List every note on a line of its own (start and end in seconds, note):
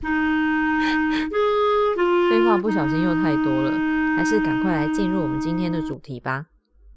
0.02 1.30 D#4
1.30 1.96 G#4
1.96 2.62 F4
2.64 5.93 D#4